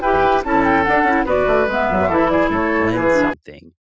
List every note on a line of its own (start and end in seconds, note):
0.00 0.43 E4
0.00 0.44 G4
0.00 0.43 B4
0.00 0.42 G5
0.44 0.86 C#4
0.44 0.84 E4
0.44 1.25 A4
0.44 0.64 A5
0.64 0.84 G5
0.84 1.05 D4
0.84 1.03 D4
0.84 1.25 F#5
1.03 1.23 C#4
1.03 1.26 E4
1.25 1.46 B3
1.25 1.68 F#4
1.25 2.09 B4
1.25 1.70 D5
1.47 1.67 A3
1.67 1.88 G#3
1.67 2.09 B3
1.67 2.28 E5
1.91 2.09 F#3
2.09 2.49 E3
2.09 3.11 E4
2.09 2.30 A4
2.28 2.50 G#4
2.28 2.49 D5
2.49 2.91 A3
2.49 2.91 A4
2.49 2.91 C#5
2.91 3.34 E3
2.91 3.34 G#4
2.91 3.33 B4
3.11 3.32 D4